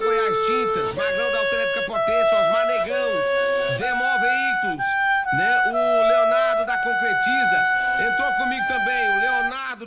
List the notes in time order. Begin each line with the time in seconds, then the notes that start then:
0.00 A4
0.96 C#5
1.92 E5
2.89 C#5
3.80 F#5
4.77 G5
5.24 F#5
5.72 E5
6.66 F#5
8.55 G5